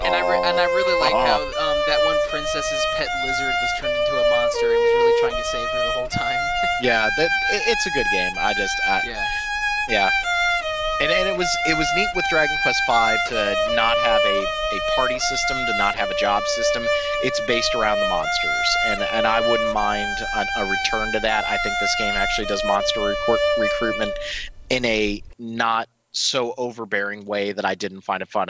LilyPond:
\new Staff \with { instrumentName = "violin" } { \time 4/4 \tempo 4 = 79 c''2 d''4 dis''4 | f''4 d''4 ais'4 dis''4 | f''4 g''4 gis''4 g''4 | gis''4 g''8 f''8 dis''4 f''4 |
g''4 f''8 dis''8 d''4 dis''4 | f''4 d''2 dis''4 | f''4 d''4 g''2 | f''4. dis''8 d''2 | }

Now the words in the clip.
and I re- and I really like how um that one princess's pet lizard was turned into a monster and was really trying to save her the whole time. yeah, that it, it's a good game. I just I, yeah, Yeah. And, and it was it was neat with Dragon Quest V to not have a, a party system, to not have a job system. It's based around the monsters, and and I wouldn't mind a, a return to that. I think this game actually does monster recruit, recruitment in a not so overbearing way that I didn't find it fun.